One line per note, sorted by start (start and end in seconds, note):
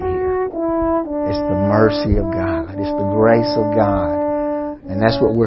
0.00 0.51 F#4
0.53 1.04 E4
1.04 2.12 D4
2.13 2.66 E4
2.67 4.81 D4
4.83 5.35 C#4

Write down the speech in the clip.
here. It's the mercy of God, it's the grace of God. And that's what we're